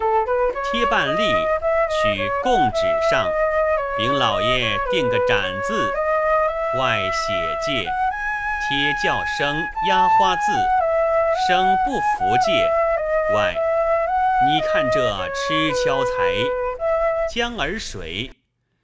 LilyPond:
\new Staff \with { instrumentName = "flute" } { \time 4/4 \tempo 4 = 111 a'8 b'8 cis''4 dis''4 e''8 dis''8 | cis''8 fis''8 e''4 dis''4 cis''4 | dis''8 cis''8 b'4 cis''4 dis''4 | e''2~ e''8 fis''8 gis''4~ |
gis''2 a''4 gis''8 fis''8 | e''4 fis''4 gis''8 fis''8 e''4 | dis''4 e''4 fis''4 dis''4 | cis''4 b'2 e''4 | }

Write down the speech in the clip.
贴半立，取供纸上，禀老爷定个斩字，外写戒，贴叫声压花字，生不服戒。外，你看这吃敲财，江儿水，